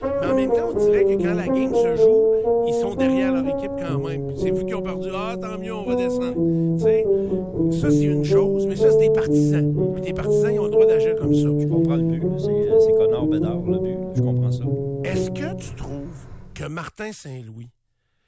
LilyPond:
\new Staff \with { instrumentName = "tuba" } { \time 4/4 \tempo 4 = 123 cis'8 c'8 ais8 gis8 g8 f8 c'8 ais8 | a4 ais4 c'4 cis'4 | cis4 fis2. | b4 e4 a8 g8 fis8 e8 |
d4 g4 a4 d4 | fis4 gis4 a4 d4 | e4 fis8 gis8 a4 dis8 f8 | fis4 b,4 cis4 fis4 | }